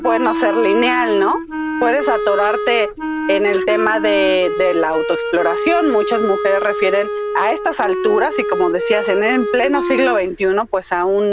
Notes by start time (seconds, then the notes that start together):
0.00 E4
1.47 D#4
1.95 G#4
2.97 D#4
3.43 F#4
3.66 F4
3.89 D#4
4.38 G#4
4.89 A#4
5.35 G#4
7.77 F#4
8.26 G#4
8.74 A#4
9.21 G#4
9.58 F#4
9.70 F4